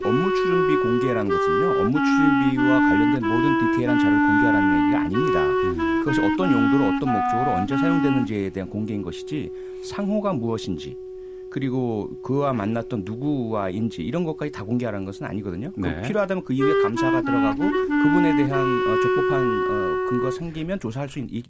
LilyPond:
\new Staff \with { instrumentName = "clarinet" } { \time 4/4 \tempo 4 = 94 fis'2 g'4 cis'4 | d'4 e'4 d'2 | fis'4 e'8 dis'8 cis'4 b4 | cis'4 fis'2.~ |
fis'1~ | fis'1~ | fis'2 g'8 e'8 cis'8 d'16 fis'16 | d'4 fis'2. | }